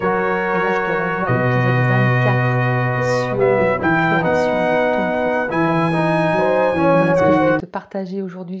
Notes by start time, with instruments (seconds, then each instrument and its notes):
0.00 tuba F#3, trombone F#4, horn A#4, trumpet C#5
1.26 tuba B2, horn B4, trumpet D#5
2.95 tuba B3
3.36 tuba G3, trombone B3, trumpet E5
3.58 tuba F#3
3.79 tuba E3, trombone E4, trumpet G5
4.21 tuba B3, trombone D#4, trumpet F#5
5.49 tuba E3, trombone E4, trumpet G#5
5.92 trombone D#4
6.32 tuba F#3, horn C5
6.73 tuba E3, trombone C#4
6.80 horn C#5
7.16 tuba D#3, trombone F#4, trumpet F#5
7.38 horn C5